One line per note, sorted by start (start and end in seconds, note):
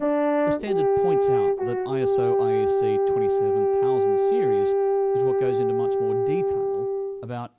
0.00 0.62 D4
0.65 1.58 G4
1.58 1.88 F#4
1.88 7.31 G4